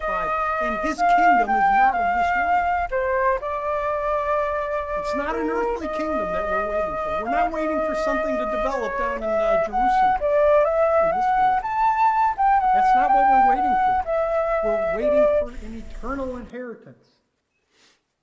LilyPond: \new Staff \with { instrumentName = "flute" } { \time 4/4 \tempo 4 = 124 dis''2 f''4 g''4 | f''2 c''4 d''4~ | d''2. ais'4 | dis''2. f''8 dis''8~ |
dis''2 cis''4 e''4 | fis''4 d''4 e''4 fis''4 | a''4. g''8 fis''4 g''4 | fis''4 e''2 d''4 | }